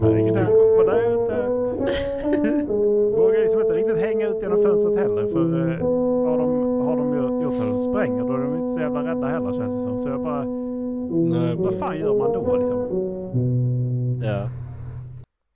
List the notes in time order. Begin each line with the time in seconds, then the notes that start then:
0.00 A2
0.45 A3
0.91 A#3
1.32 B3
1.79 C#4
2.22 D4
2.67 G#3
3.11 A3
4.45 G#3
5.31 E3
5.79 B3
11.09 E3
11.56 F#3
12.00 G#3
12.21 A#3
12.44 B3
12.90 F#3
13.32 B2